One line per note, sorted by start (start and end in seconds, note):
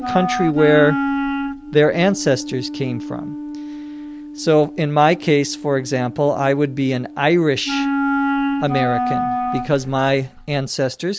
0.00 0.51 B3
0.54 1.53 C#4
1.53 7.64 D4
7.65 8.66 C#4
8.66 9.67 B3